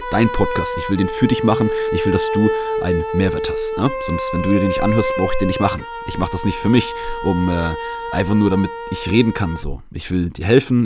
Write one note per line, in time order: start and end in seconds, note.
0.00 0.94 B4
0.94 3.84 A4
3.84 5.78 C5
5.79 9.63 A#4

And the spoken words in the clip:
dein Podcast. Ich will den für dich machen. Ich will, dass du einen Mehrwert hast. Ne? Sonst, wenn du dir den nicht anhörst, brauche ich den nicht machen. Ich mache das nicht für mich, um äh, einfach nur, damit ich reden kann. So, ich will dir helfen.